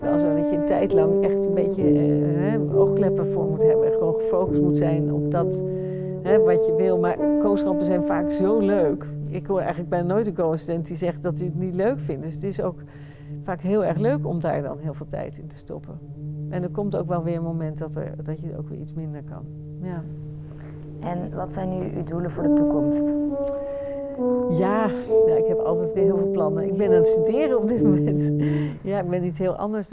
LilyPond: \new Staff \with { instrumentName = "tuba" } { \time 4/4 \tempo 4 = 67 d'4 g4 d4 g4 | a4 d4 fis4 a4 | d'2 d2~ | d1~ |
d1~ | d1~ | d4 d'4 cis'4 b4 | a4 g4 a4 d4 | }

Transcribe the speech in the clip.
wel zo dat je een tijd lang echt een beetje oogkleppen voor moet hebben. Gewoon gefocust moet zijn op dat hè, wat je wil. Maar kooschappen zijn vaak zo leuk. Ik hoor eigenlijk bijna nooit een co-assistent die zegt dat hij het niet leuk vindt. Dus het is ook vaak heel erg leuk om daar dan heel veel tijd in te stoppen. En er komt ook wel weer een moment dat, er, dat je ook weer iets minder kan. Ja. En wat zijn nu uw doelen voor de toekomst? Ja, ja, ik heb altijd weer heel veel plannen. Ik ben aan het studeren op dit moment. ja, ik ben iets heel anders